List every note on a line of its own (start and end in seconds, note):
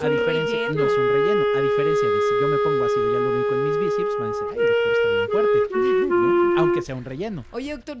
0.00 0.74 A#4
0.74 4.54 G#4
4.54 5.28 A#4
5.28 5.66 G#4
5.70 6.07 F#4
6.07 6.83 F4